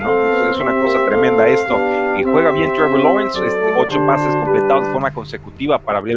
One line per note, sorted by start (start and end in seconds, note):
0.00 0.30 A3
0.00 1.69 C4
0.00 0.57 A4
0.00 0.56 F5
0.30 0.58 B3
0.58 0.83 C4
0.58 1.11 G4
0.58 1.11 E5
0.83 1.11 A#3
1.11 1.67 A3
1.11 1.65 A4
1.11 2.22 F5
1.65 2.24 B3
1.65 2.22 D4
1.65 3.31 G4
2.22 3.59 C4
2.22 3.35 C4
2.22 3.34 E5
3.34 3.89 F#3
3.34 3.89 A4
3.34 3.90 D5
3.59 3.87 A3
3.89 4.45 D3
3.89 5.01 D4
3.89 4.17 G4
3.89 4.45 C5
4.20 4.46 F#4
4.45 5.00 G3
4.45 5.01 G4
4.45 5.01 B4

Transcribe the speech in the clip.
¿no? Es, una cosa tremenda esto. Eh, juega bien Trevor Lawrence, este, ocho pases completados de forma consecutiva para abrir